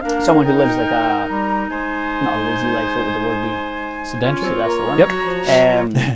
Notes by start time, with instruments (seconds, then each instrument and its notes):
0.00 bassoon A#3, clarinet D4, oboe A#4, flute F5
0.41 clarinet D#4, bassoon D#4, flute G5
1.27 bassoon G3, flute A#5
1.68 bassoon G#3, oboe C5, flute G#5
4.20 bassoon C#4, clarinet F4, oboe C#5
4.42 bassoon C4
4.61 bassoon A#3, flute A#5
4.83 bassoon G#3
5.04 bassoon F#3, clarinet F#4
5.24 bassoon F3
5.48 bassoon F#3
5.68 clarinet F4